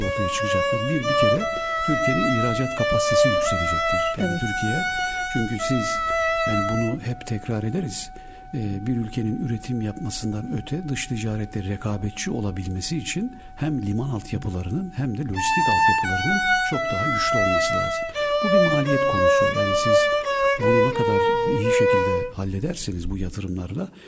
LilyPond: \new Staff \with { instrumentName = "violin" } { \time 4/4 \tempo 4 = 86 cis''4. d''8 e''2 | d''4 e''4 fis''2 | e''2 fis''2~ | fis''1~ |
fis''1~ | fis''2 a''4 fis''4 | e''2 d''4 cis''4 | d''4 cis''8 b'8 ais'4 b'4 | }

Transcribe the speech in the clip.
ortaya çıkacaktır. Bir bir kere Türkiye'nin ihracat kapasitesi yükselecektir. Yani evet. Türkiye çünkü siz yani bunu hep tekrar ederiz. E, bir ülkenin üretim yapmasından öte dış ticarette rekabetçi olabilmesi için hem liman altyapılarının hem de lojistik altyapılarının çok daha güçlü olması lazım. Bu bir maliyet konusu. Yani siz bunu ne kadar iyi şekilde hallederseniz bu yatırımlarla